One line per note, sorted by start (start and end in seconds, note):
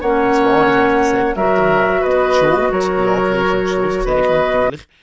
0.00 1.35 A#3
0.00 1.36 C#4
0.00 1.35 C#5
0.00 1.36 F#5
1.35 2.02 F#3
1.35 4.70 F#4
1.35 2.01 A#4
1.35 2.03 E5
2.01 2.71 B3
2.01 2.68 B4
2.01 2.70 D#5
2.71 4.05 F#3
2.71 4.04 A#4
2.71 4.06 C#5
4.04 4.70 B3
4.04 4.70 B4
4.04 4.70 D#5